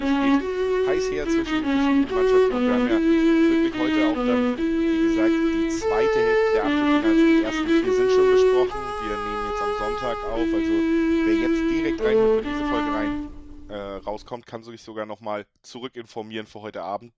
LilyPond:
\new Staff \with { instrumentName = "viola" } { \time 4/4 \tempo 4 = 145 cis'4 fis'2 e'8 dis'8 | cis'4 fis'4 b4 e'4~ | e'4 dis'4 b4 e'4~ | e'2 a'2 |
d'4 e'4 dis'8 e'8 fis'4~ | fis'4 gis'2.~ | gis'4 e'2.~ | e'4 a4 d'2 | }